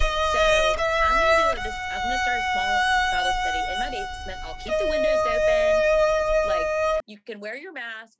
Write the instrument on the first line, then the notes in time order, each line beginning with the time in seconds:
violin
0.00 D#5
0.78 E5
1.56 F#5
4.68 D#5